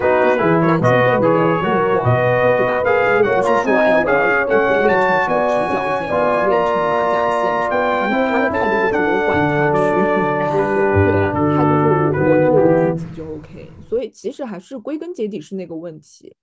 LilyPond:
<<
  \new Staff \with { instrumentName = "trumpet" } { \time 4/4 \tempo 4 = 148 b'4. cis''8 dis''4 cis''4~ | cis''4 dis''2 f''4 | fis''8 ais''8 gis''4 f''4 fis''4 | a''4 gis''2. |
ais''2. g''4~ | g''4 a''4 fis''2 | d''2 b'2 | a'2 b'4 g'4 | }
  \new Staff \with { instrumentName = "horn" } { \time 4/4 fis'4 gis'8 ais'8 b'2 | ais'4 b'2. | cis''4 dis''4 cis''2~ | cis''4 d''4 cis''4 d''4~ |
d''1 | c''8 ais'8 a'2.~ | a'2 g'2 | fis'2. e'4 | }
  \new Staff \with { instrumentName = "trombone" } { \time 4/4 dis'4 e'4 fis'4 gis'4 | fis'2. gis'4 | fis'8 f'8 dis'4 gis'4 cis'4 | fis'2. f'4~ |
f'1 | e'2 d'2~ | d'1~ | d'2 b2 | }
  \new Staff \with { instrumentName = "tuba" } { \time 4/4 b4 e4 b,4 e4 | fis4 b,4 b4 ais8 gis8 | ais4 c'4 cis'4 a8 gis8 | fis4 b4 cis'4 b4 |
ais2. b4 | c'4 cis'4 d'4 d4 | fis2 g4 g,4 | d2 dis4 e4 | }
>>